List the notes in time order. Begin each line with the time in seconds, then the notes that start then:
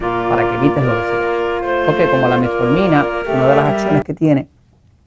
0.00 A#2 A#3 F4 D5
0.80 A#3 F4 A#4
1.60 A3 C5
2.42 A#3 A#4 D5
3.23 A3 G4 E5
3.67 G3